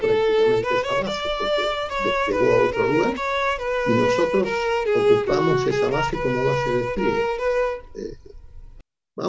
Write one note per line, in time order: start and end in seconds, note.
0.00 0.63 A4
0.63 0.83 B4
0.83 1.04 C#5
1.06 1.89 D5
1.89 2.31 C#5
2.31 2.72 B4
2.72 3.14 A#4
3.16 3.58 C#5
3.58 4.42 B4
4.43 4.85 A#4
4.85 5.26 G#4
5.26 5.69 F#4
5.70 5.91 G#4
5.91 6.12 A#4
6.13 6.96 B4
6.96 7.38 A#4
7.38 7.80 B4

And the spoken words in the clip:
prácticamente esa base porque desplegó a otro lugar y nosotros ocupamos esa base como base de despliegue. Eh, a